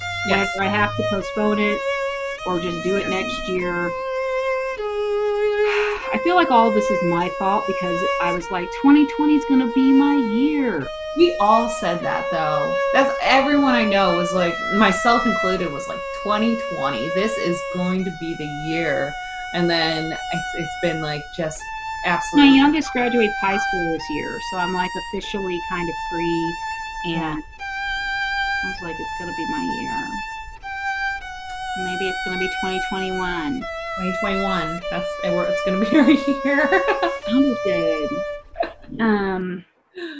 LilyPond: \new Staff \with { instrumentName = "violin" } { \time 4/4 \tempo 4 = 50 f''8 dis''8 cis''4 dis''4 c''4 | gis'4 c''4 cis''4 ais'4~ | ais'4 dis''4 cis''4 d''4 | e''4 cis''2 fis''4~ |
fis''2 a''4 g''4 | ais''4 a''2 g''4 | a''4. g''8 fis''2 | e''4 d''4 cis''4 d''4 | }